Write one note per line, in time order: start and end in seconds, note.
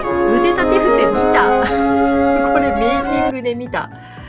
0.00 0.55 C#3
0.00 0.57 F4
0.00 2.75 G#4
0.00 0.56 C#5
0.55 0.83 C4
0.55 0.85 D#4
0.55 1.11 D#5
0.85 1.10 A#3
0.85 1.11 C#4
1.10 1.38 C4
1.10 1.39 D#4
1.10 1.68 F#5
1.40 1.68 G#3
1.40 1.66 C4
1.66 3.03 C#4
1.66 3.31 C#4
1.66 3.01 F5
2.76 3.03 C#5
3.01 3.31 D#4
3.01 3.31 C5
3.01 3.29 F#5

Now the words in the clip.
腕立て伏せ見た。これメイキングで見た。